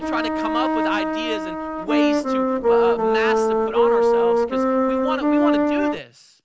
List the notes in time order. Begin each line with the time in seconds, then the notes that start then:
0.00 D#4
1.87 D4
2.23 C4
2.62 A#3
2.96 A3
3.73 A#3
4.48 C4
5.20 D4